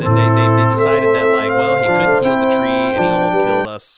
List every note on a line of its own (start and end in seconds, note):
0.00 0.75 A2
0.00 1.83 C4
0.00 0.75 E4
0.00 0.77 A4
0.75 1.85 A3
0.75 1.50 A4
0.75 1.48 E5
1.48 3.33 C5
1.48 2.21 F5
1.87 2.05 F3
1.87 2.23 D4
2.05 2.21 A3
2.21 2.94 C4
2.21 2.94 E4
2.21 3.65 G5
2.94 3.31 F3
2.94 3.65 D4
3.31 3.65 G3
3.31 3.65 B4